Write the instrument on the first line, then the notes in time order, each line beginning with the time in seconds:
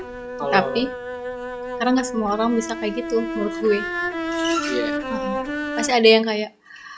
cello
0.00 B3
2.28 E4
3.67 F4
4.12 E4
4.57 D4
5.01 C4
5.45 D4